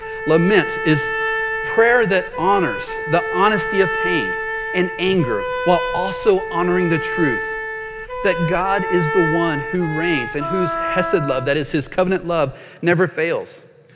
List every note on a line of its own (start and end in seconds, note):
0.00 2.31 A4
2.32 2.87 B4
2.87 5.17 A4
5.17 6.33 B4
6.36 8.08 A4
8.08 8.63 B4
8.63 9.79 A4
9.79 10.36 G#4
10.38 11.54 E4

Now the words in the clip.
Lament is prayer that honors the honesty of pain and anger while also honoring the truth that God is the one who reigns and whose Hesed love, that is his covenant love, never fails.